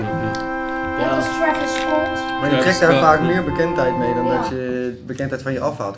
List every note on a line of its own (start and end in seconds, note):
0.00 3.46 C4
0.00 3.46 E4
0.00 3.42 G5
0.06 4.50 C5
3.46 4.50 F3
3.46 3.98 F4
3.46 4.50 A5
3.98 4.50 E4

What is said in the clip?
ja. Net Ja. als Travis Scott. Maar je Scott, daar vaak meer bekendheid mee dan Ja. dat je bekendheid van je afhaalt.